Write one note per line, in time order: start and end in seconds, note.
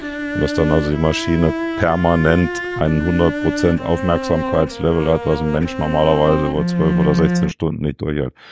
0.00 0.92 D4
0.92 1.86 E4
1.87 2.81 F4
2.86 3.78 D4
3.78 4.67 C4
4.67 5.61 A#3
5.63 6.55 C4
6.55 7.49 F3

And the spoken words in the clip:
Und dass dann also die Maschine permanent einen 100% Aufmerksamkeitslevel hat, was ein Mensch normalerweise über 12 oder 16 Stunden nicht durchhält.